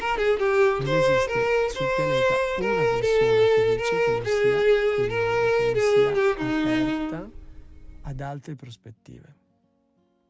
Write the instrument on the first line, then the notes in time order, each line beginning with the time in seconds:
violin
0.00 A#4
0.17 G#4
0.39 G4
0.86 C5
1.27 A#4
1.74 C5
2.60 A#4
3.01 A4
3.77 A#4
4.24 G#4
5.09 A#4
5.74 G#4
6.14 G4
6.37 D#4